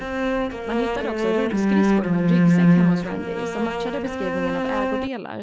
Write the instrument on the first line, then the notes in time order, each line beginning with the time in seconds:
cello
0.00 C4
0.50 A#3
0.99 A3
1.52 G3
2.02 F3
3.04 A#3
4.06 C4